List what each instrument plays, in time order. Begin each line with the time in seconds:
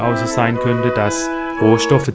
0.00 bassoon C4, clarinet E4, oboe G4, flute E5
0.29 oboe A4
0.51 bassoon B3, clarinet F#4, oboe B4, flute D#5
1.03 clarinet E4, bassoon E4, flute G#5
1.55 bassoon A#3, oboe C#5